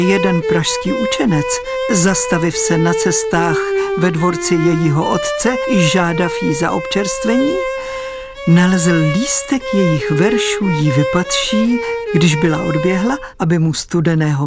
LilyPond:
\new Staff \with { instrumentName = "violin" } { \time 4/4 \tempo 4 = 144 b'4 a'8 b'8 c''4 b'4 | c''4 b'4 a'2 | g'2 f'2 | d''4 c''4. ais'4. |
c''1 | cis''2. c''4 | gis'4. ais'8 c''4 cis''8 c''8 | ais'4 gis'8 ais'8 c''2 | }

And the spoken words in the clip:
jeden pražský učenec, zastaviv se na cestách ve dvorci jejího otce i žádav jí za občerstvení, nalezl lístek jejich veršů jí vypatší, když byla odběhla, aby mu studeného